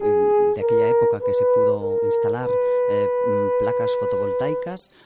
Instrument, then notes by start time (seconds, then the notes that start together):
horn
0.00 G#4
0.59 A#4
1.20 B4
1.80 A#4
2.39 B4